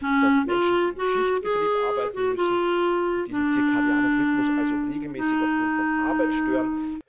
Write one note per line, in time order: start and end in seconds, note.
0.01 0.46 C#4
0.46 0.93 F4
0.95 1.41 F#4
1.41 2.12 G#4
2.13 2.35 F#4
2.35 3.29 F4
3.29 5.15 D4
5.15 7.01 D#4